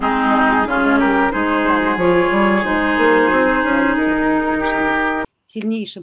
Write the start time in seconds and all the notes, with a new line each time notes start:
0.00 G#3 C4 D#4 G#4
0.65 C#3 C#4 F4
0.99 G4 A#4
1.30 G#3 D#4 G#4 C5
1.96 F3 F4 C#5
2.30 G3
2.62 G#3 D#4 C5
2.97 A#3
3.31 C4
3.63 C#4
3.96 D#4 A#4
4.59 G4